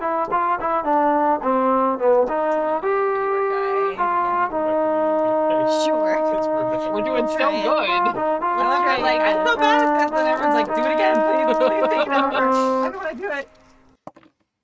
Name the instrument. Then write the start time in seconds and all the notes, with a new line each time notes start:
trombone
0.00 E4
0.31 F4
0.60 E4
0.84 D4
1.42 C4
1.99 B3
2.28 D#4
2.82 G4
3.98 F4
4.50 D#4
7.86 F4
8.16 D#4
8.41 F4
8.99 D#4
9.56 D4
10.11 D#4
10.39 D4
10.68 D#4
12.06 C#4
12.37 C4